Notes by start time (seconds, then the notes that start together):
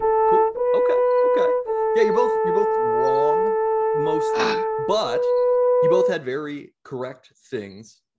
0.00 A4
0.55 B4
1.66 A4
5.03 B4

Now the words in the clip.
cool. Okay. Okay. Yeah, you're both you're both wrong mostly, Ah. but you both had very correct things